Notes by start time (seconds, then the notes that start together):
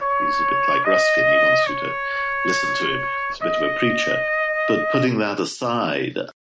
0.00 C#5
0.84 D#5
1.66 C#5
3.40 D#5